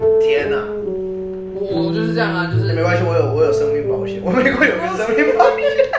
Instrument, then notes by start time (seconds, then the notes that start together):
tuba
0.00 A3
0.43 G#3
0.84 F#3
1.71 E3
2.51 A2
3.40 A3
3.83 G3
4.23 F#3
5.06 A3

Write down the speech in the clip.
天哪！我我就是这样啊，就是没关系，我有我有生命保险，我美国有个生命保险。